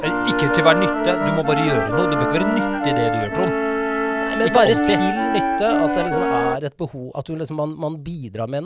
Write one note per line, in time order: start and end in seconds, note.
0.00 0.46 A#2
0.00 1.41 D4
0.00 0.96 F4
0.00 0.47 A#4
0.46 0.93 A#3
0.46 0.93 D5
0.93 1.16 A3
0.93 1.43 A#4
0.93 1.40 E5
1.19 1.41 G3
1.41 1.88 A3
1.41 1.85 C#4
1.41 1.67 A4
1.41 1.65 F5
1.65 1.90 G4
1.65 1.87 E5
1.85 2.12 A#3
1.85 3.26 D4
1.85 2.34 F4
1.85 2.34 D5
2.12 2.35 A3
2.34 2.79 G3
2.34 2.80 A#4
2.34 2.57 E5
2.57 2.69 F5
2.72 2.79 G5
2.79 3.26 D3
2.79 5.86 A4
2.79 3.26 F5
3.28 4.70 A3
3.28 4.67 C#4
3.28 4.69 E5
4.67 5.13 D4
4.67 5.15 F#5
5.13 5.60 C#4
5.13 5.61 E4
5.13 5.62 G5
5.62 6.08 D4
5.62 6.10 D4
5.62 6.56 F#5
5.86 6.09 B4
6.08 6.56 A#3
6.08 6.55 C#4
6.08 6.56 C#5